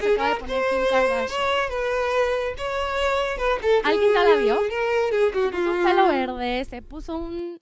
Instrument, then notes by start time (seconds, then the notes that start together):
violin
0.00 G#4
0.18 A#4
0.48 C5
1.29 C#5
1.69 B4
2.57 C#5
3.37 B4
3.62 A4
3.85 G#4
4.69 A#4
5.11 G#4
5.33 F#4
5.52 F4